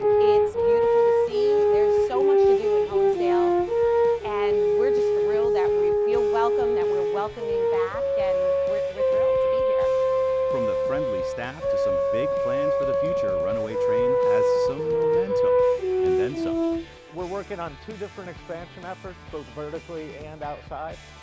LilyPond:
\new Staff \with { instrumentName = "horn" } { \time 4/4 \tempo 4 = 114 gis'4 ais'4. gis'4. | g'4 gis'8 g'8 f'4 ais'4 | gis'1~ | gis'2 ais'4 cis''4~ |
cis''4 c''2.~ | c''2 cis''2~ | cis''2 b'2 | ais'4 b'4 fis'4 e'4 | }